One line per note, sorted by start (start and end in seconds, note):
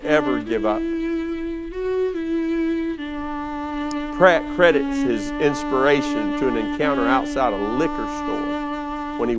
0.02 0.45 D4
0.45 1.71 E4
1.71 2.14 F#4
2.14 2.98 E4
2.98 4.68 D4
4.68 5.10 C#4
5.10 6.79 D4
6.79 7.20 C#4
7.20 9.33 D4